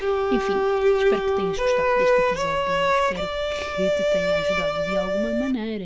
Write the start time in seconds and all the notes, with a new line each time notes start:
0.00 G4
1.58 B4
2.35 C#5
3.16 D5